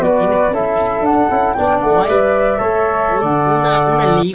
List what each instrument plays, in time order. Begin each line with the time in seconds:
0.00 tuba B3, trombone F#4, flute B4 D5
0.50 tuba C#4, trombone E4, flute A4 E5
1.00 tuba D4, trombone D4, flute F#5
1.30 tuba C#4, trombone E4
1.53 tuba B3, trombone D4, flute D5 G5
1.81 tuba A3, flute F#5
2.04 tuba G3, trombone B4, flute E5
2.57 tuba A3, trombone A4, flute C#5
3.21 tuba D3, flute D5 F#5